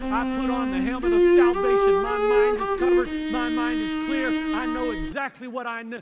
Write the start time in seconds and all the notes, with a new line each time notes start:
0.00 C4
1.03 F4
1.54 G4
2.05 G#4
2.58 G4
2.78 F4
3.05 D#4